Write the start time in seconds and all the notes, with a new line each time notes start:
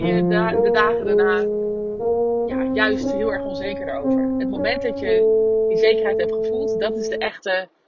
0.00 F3
0.52 A#3
1.03 G#3
1.99 A#3
2.50 C4
3.03 C#4
4.03 C4
4.55 C#4
5.04 A3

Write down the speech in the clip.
je de dagen daarna ja, juist heel erg onzeker daarover. Het moment dat je die zekerheid hebt gevoeld, dat is de echte,